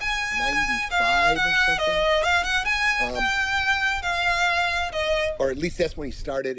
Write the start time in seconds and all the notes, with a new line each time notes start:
0.00 G#5
0.90 F5
1.35 F#5
1.78 D#5
2.23 F5
2.43 F#5
2.64 G#5
3.15 G5
4.02 F5
4.92 D#5